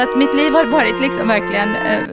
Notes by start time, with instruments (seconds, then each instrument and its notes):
0.00 bassoon D#3, clarinet F#4, oboe A#4, flute D#5
0.67 bassoon F3, clarinet F4, flute C5
1.38 oboe A4
1.76 clarinet D#4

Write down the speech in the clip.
att mitt liv har varit liksom verkligen